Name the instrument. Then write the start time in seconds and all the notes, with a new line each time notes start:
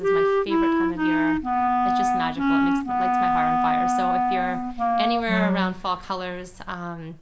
clarinet
0.00 G4
0.46 E4
0.93 D#4
1.41 B3
2.35 C#4
2.84 B3
4.76 A#3
5.26 F#3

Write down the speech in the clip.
is my favorite time of year. It's just magical. It makes lights my heart on fire. So if you're anywhere around fall colors, um,